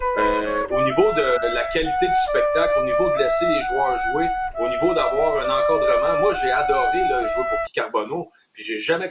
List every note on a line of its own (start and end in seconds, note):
0.00 0.43 B4
0.44 0.67 C#5
0.70 0.89 D5
0.89 1.79 E5
1.83 2.26 F#5
2.26 3.16 D5
3.16 3.60 E5
3.60 4.50 F#5
4.53 5.43 E5
5.43 6.32 D5
6.32 7.22 F#5
7.22 7.67 E5